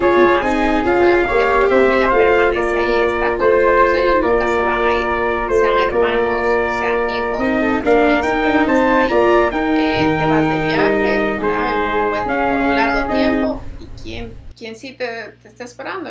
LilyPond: <<
  \new Staff \with { instrumentName = "trumpet" } { \time 4/4 \tempo 4 = 142 cis''4 gis''4 f''2 | e''4 f''4 d''2 | c''2 d''2~ | d''4 c''4 d''2~ |
d''4. dis''4 f''4 g''8~ | g''8 a''4 ais''4 g''4.~ | g''4. dis''4. c''4~ | c''4 f''2 dis''4 | }
  \new Staff \with { instrumentName = "flute" } { \time 4/4 gis'2. cis''4 | c''2 ais'2 | c''2 ais'2~ | ais'4 c''4 ais'2~ |
ais'2 a'8 ais'4.~ | ais'8 c''4 d''4 ais'4.~ | ais'2. gis'4~ | gis'1 | }
  \new Staff \with { instrumentName = "viola" } { \time 4/4 f'4 dis'4 f'4 g'4~ | g'4 f'2.~ | f'1~ | f'1~ |
f'4. dis'4 d'4 dis'8~ | dis'4. f'4 dis'4.~ | dis'1~ | dis'4 cis'2 dis'4 | }
  \new Staff \with { instrumentName = "tuba" } { \time 4/4 cis'4 c'4 cis'4 ais4 | c'4 a4 ais2 | a2 ais2~ | ais4 a4 ais2~ |
ais4. c'4 ais4 dis'8 | d'8 c'4 ais4 dis'4 dis8~ | dis4. g4. gis4~ | gis4 cis'2 c'4 | }
>>